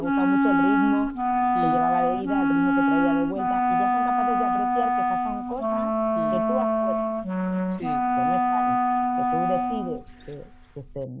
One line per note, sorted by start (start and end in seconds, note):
0.00 1.11 C#4
1.14 2.22 B3
2.22 3.33 C#4
3.34 5.56 B3
5.58 7.23 A3
7.23 7.79 F#3
7.81 10.03 B3